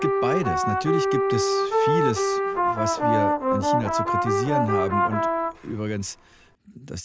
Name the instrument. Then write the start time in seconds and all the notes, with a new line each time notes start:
trombone
0.00 G4
0.44 F#4
0.85 G4
1.70 A4
2.15 G4
2.56 F4
2.76 E4
2.98 D4
3.40 C4
3.61 D4
3.86 E4
4.06 F4
4.25 G4
4.47 D4
4.68 G4
4.90 F4
5.11 E4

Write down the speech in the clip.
gibt beides. Natürlich gibt es vieles, was wir an China zu kritisieren haben. Und übrigens, dass